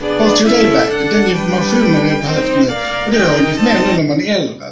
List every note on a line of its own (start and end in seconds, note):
0.00 0.42 B3
0.00 0.44 D4
0.00 0.45 G#4
0.00 0.45 D5
0.42 0.86 C#4
0.42 0.88 E4
0.42 1.34 A4
0.42 0.90 E5
0.87 1.32 D4
0.87 2.22 D4
0.87 1.33 F#5
1.33 2.22 G3
1.33 2.23 B4
1.33 2.67 G5
2.23 2.67 C4
2.23 2.68 D#4
2.23 2.67 C5
2.67 3.11 A#3
2.67 3.57 A#4
2.67 3.11 D5
2.67 3.12 F5
3.11 3.57 D#4
3.11 3.99 D#5
3.11 3.57 G5
3.57 3.99 C4
3.57 3.99 D#4
3.57 3.99 A5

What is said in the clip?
vart tog det vägen? Den informationen jag behövt nu. Och det har ju blivit mer nu när man är äldre.